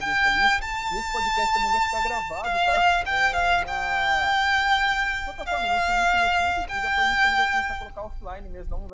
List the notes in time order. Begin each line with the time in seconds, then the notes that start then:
0.00 G5
0.61 A5
2.43 F5
3.06 G5
3.33 F5
3.67 G5
5.45 F5
6.68 G5